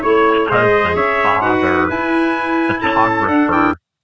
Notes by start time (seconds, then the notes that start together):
0.00 A3 E4 C#5
0.48 G#3 G#4 C5 D#5
0.95 C#4 C#5 E5
1.40 D#4 F#4 B4 F#5
1.89 E4 G#5
2.80 C#4 A4 A5
3.27 D4 F#5
3.51 E4 G5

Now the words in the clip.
husband, father, photographer,